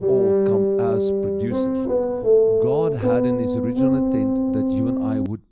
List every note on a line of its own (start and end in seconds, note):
0.00 1.50 G3
1.50 1.88 C4
1.88 2.23 B3
2.23 2.98 A3
3.02 3.75 B3
3.75 5.25 C4